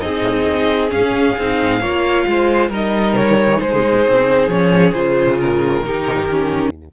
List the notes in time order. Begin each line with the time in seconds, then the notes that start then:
0.00 C4 D#4 G#4 D#5
0.88 C#4 F5
1.37 C4 D#4
1.80 A#3 F4 C#5
2.27 G#3 C5
2.69 G3 D#4 A#4 D#5
3.16 C#5
3.60 G#3 G#4 C5
4.06 C4
4.48 F3 C#4 C#5
4.92 C#3 F4 C5
5.40 A#4
5.82 D#3 D#4 G4
6.30 C#4